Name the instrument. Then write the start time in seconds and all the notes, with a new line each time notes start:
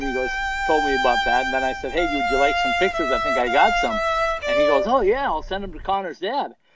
violin
0.00 G5
1.96 F5
2.93 E5
3.46 F5
3.89 E5
4.42 D5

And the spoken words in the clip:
And he goes, told me about that, and then I said, "Hey, would you like some pictures? I think I got some." And he goes, "Oh yeah, I'll send them to Connor's dad."